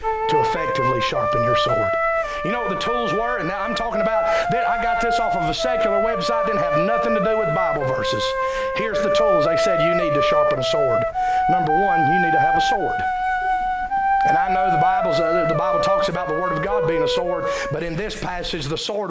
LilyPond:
\new Staff \with { instrumentName = "flute" } { \time 4/4 \tempo 4 = 108 a'4 c''4 d''4 e''4 | d''2. e''4 | f''2 e''4 d''4~ | d''4 e''4 c''2 |
d''4 e''4 d''4 e''4 | fis''4 g''2 fis''4~ | fis''4 g''4 fis''4 e''4 | d''4 cis''4 b'4 cis''4 | }